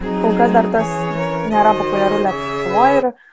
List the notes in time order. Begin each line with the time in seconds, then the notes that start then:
0.00 F#3 C4 D#4 G#4
0.75 E3 C#4 G#4 C#5
1.16 A#4
1.50 D#3 F#4 C5 D#5
2.26 C#3 G#4 C#5 E5
2.67 B4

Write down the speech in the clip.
kol kas dar tas nėra populiaru Lietuvoje ir